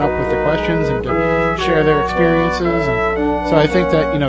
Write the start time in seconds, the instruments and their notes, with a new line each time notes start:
0.00 tuba B3, trombone D#4, horn F#4, trumpet B4
0.26 tuba A#3
0.53 tuba G#3, horn G#4
0.77 horn A#4
1.04 tuba E3, trombone G#4, horn B4, trumpet E5
1.55 tuba F#3, trombone F#4, horn A#4, trumpet C#5
2.07 tuba B3, horn B4, trumpet D5
2.62 tuba C#4, trombone E4, horn A4, trumpet E5
3.15 tuba D4, trombone D4, trumpet F#5
3.41 horn B4
3.68 tuba A#3, trombone C#4, horn C#5